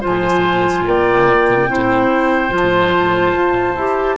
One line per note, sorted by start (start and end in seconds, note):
0.00 0.85 F3
0.00 1.67 F4
0.00 0.83 C5
0.00 0.87 G#5
0.85 1.68 A#3
0.85 1.69 D5
0.85 2.54 G5
1.68 2.51 C4
1.68 2.49 E4
1.68 4.16 C5
2.49 3.34 F3
2.49 3.74 F4
2.56 4.16 A5
3.34 3.75 F4
3.75 4.16 E4
3.75 4.16 G4